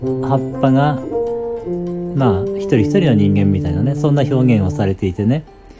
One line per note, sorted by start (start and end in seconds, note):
0.01 0.53 C3
0.53 1.07 C4
1.11 1.65 A#3
1.65 2.19 F3
2.20 2.73 G3
2.73 4.90 D3